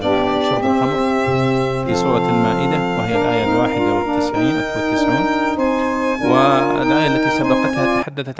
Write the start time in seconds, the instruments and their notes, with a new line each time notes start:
0.00 tuba B3, saxophone D4 G4, violin D5
0.60 saxophone C4, tuba C4, violin E5
1.26 tuba C3
1.85 tuba F3, saxophone A4, violin F5
3.09 tuba A#3, saxophone D4 A#4
3.41 tuba C4, saxophone D#4
3.72 tuba D4, saxophone F4
4.00 tuba A#3, saxophone D4
4.31 saxophone D#4, tuba D#4, violin G5
4.95 tuba D4
5.56 tuba C4, saxophone C5, violin G#5
6.19 tuba D4, saxophone F4 A#4
6.79 tuba D#4, saxophone D#4, violin G5
7.40 tuba C4, saxophone C5, violin G#5
7.73 saxophone F4 D5